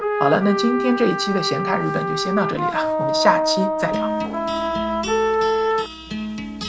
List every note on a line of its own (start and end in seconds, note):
0.00 0.39 G#4
0.40 2.54 G4
2.55 2.73 F4
2.73 4.29 D#4
4.32 5.07 E4
5.07 5.85 A4